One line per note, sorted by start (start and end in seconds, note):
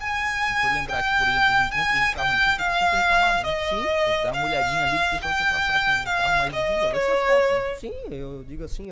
0.00 0.87 G#5
0.89 1.71 G5
1.71 2.14 G#5
2.17 2.58 G5
2.58 3.43 F5
3.43 4.30 D#5
4.33 5.20 F5
5.22 6.05 G5
6.05 6.49 F5
6.53 6.93 D#5
6.93 7.80 C#5